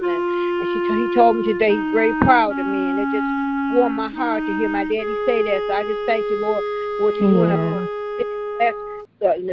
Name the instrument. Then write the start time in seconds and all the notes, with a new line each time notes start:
clarinet
0.00 F4
1.65 D#4
2.46 C#4
4.12 D#4
4.95 G#4